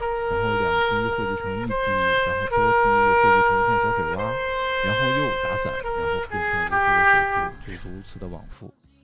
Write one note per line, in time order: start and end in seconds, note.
0.00 1.67 A#4
1.69 2.50 C5
2.50 4.17 A#4
4.17 5.83 C5
5.83 6.25 A#4
6.30 6.70 G#4
6.70 7.53 G4